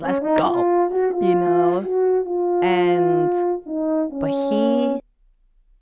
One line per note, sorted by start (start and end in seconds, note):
0.02 0.22 C#4
0.22 0.44 D#4
0.45 0.90 F4
0.90 1.12 F#4
1.12 1.80 F4
1.82 2.25 F#4
2.25 3.61 F4
3.65 4.09 D#4
4.09 5.00 C#4